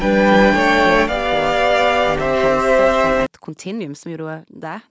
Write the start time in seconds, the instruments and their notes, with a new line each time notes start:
0.00 cello G3, viola D4, violin B4 G5
0.53 cello A3, violin C#5
1.07 cello B3, viola G4, violin D5 F5
2.19 cello C4, violin C5 E5